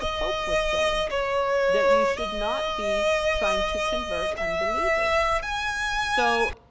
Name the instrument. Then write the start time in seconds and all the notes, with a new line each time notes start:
violin
0.00 D#5
1.10 C#5
2.16 D#5
4.37 E5
5.41 G#5